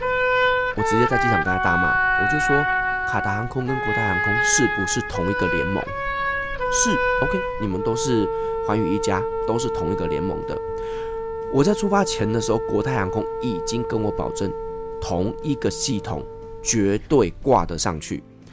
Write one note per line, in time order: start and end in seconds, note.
0.00 0.73 B4
0.77 1.10 A4
1.10 1.45 G4
1.45 3.64 F#4
3.67 5.13 G#4
5.13 5.86 B4
5.86 6.59 C#5
6.59 7.68 B4
7.68 16.83 A4